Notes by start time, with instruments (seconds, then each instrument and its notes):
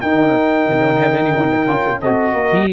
0.00 trombone D#4, tuba D#4, horn A#4, trumpet G5
0.65 tuba D#3
1.36 tuba D#4
1.66 tuba C#4, trombone F4
2.00 tuba C4, trombone F#4, horn A4, trumpet D#5
2.33 tuba A#3, horn A#4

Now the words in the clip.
a corner and don't have anyone to comfort them. He